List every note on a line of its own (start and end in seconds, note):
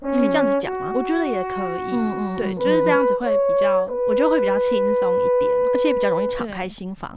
0.02 0.62 C#4
0.62 2.55 F#4
2.56 3.21 B4
3.23 3.87 C#5
3.87 6.45 B4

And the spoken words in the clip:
可以这样子讲吗？我觉得也可以。嗯嗯，对，就是这样子会比较，我觉得会比较轻松一点，而且比较容易敞开心房。